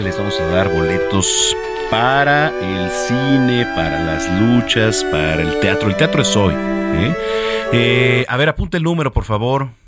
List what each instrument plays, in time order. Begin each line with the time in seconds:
0.00 cello E4, viola G4, violin C#5 G5
0.59 violin B4
1.18 viola F#4, cello F#4, violin A4 A5
2.35 cello B3, violin D5 G5
3.53 cello C#4, viola E4, violin E5
4.71 cello D4, viola F#4, violin F#5
5.32 viola A4, violin D5
5.89 cello G3, viola B4, violin E5
6.52 viola E4
7.05 cello A3, viola A4, violin C#5
7.65 viola G4